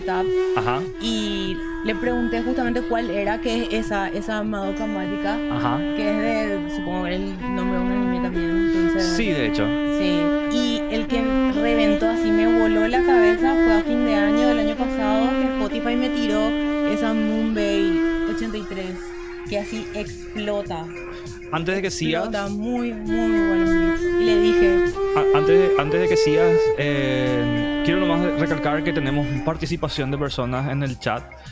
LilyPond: \new Staff \with { instrumentName = "viola" } { \time 4/4 \tempo 4 = 65 fis'4 e'2.~ | e'4 d'2. | b4 e'4 d'2 | c'8 d'8 e'4 f'8 e'8 d'4 |
c'4 d'2 e'4 | f'1~ | f'4 e'4 f'4 g'4 | a'4 d'2. | }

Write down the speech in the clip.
Tap Ajá, y le pregunté justamente cuál era, que es esa, esa Madoka Mágica, ajá. que es de, supongo que el nombre de un anime también. Entonces, Sí, de hecho. Sí, y el que reventó así, me voló la cabeza, fue a fin de año del año pasado que Spotify me tiró esa Moonbay 83, que así explota. Antes de que sigas, muy, muy buenos beats. Y le dije, a- antes de, antes de que sigas, eh, quiero nomás recalcar que tenemos participación de personas en el chat.